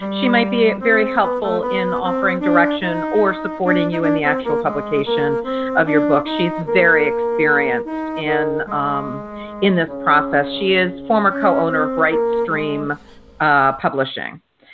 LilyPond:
\new Staff \with { instrumentName = "bassoon" } { \time 4/4 \tempo 4 = 149 g2 c'4 b8 a8 | b4 c'4 d'4 dis'4~ | dis'4 d'8. dis'16 d'8 c'8 ais8 gis8~ | gis8 ais4 c'4 d'4 dis'8~ |
dis'8 ais2. dis'8~ | dis'8 dis4 gis2~ gis8~ | gis8 cis2.~ cis8 | cis'4 c'4 ais4 gis4 | }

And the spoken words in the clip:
She might be very helpful in offering direction or supporting you in the actual publication of your book. She's very experienced in um, in this process. She is former co-owner of Rightstream uh, Publishing.